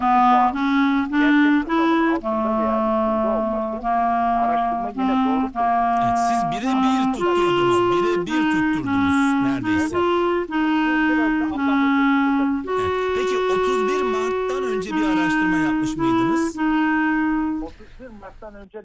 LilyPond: \new Staff \with { instrumentName = "clarinet" } { \time 4/4 \tempo 4 = 109 b4 cis'4 d'4 e'4 | a2. ais4~ | ais4 c'4 ais2 | c'4 f'2 dis'4 |
cis'4. dis'8 f'4 dis'4~ | dis'4 cis'2 fis'4~ | fis'2. dis'4~ | dis'4 e'4 dis'2 | }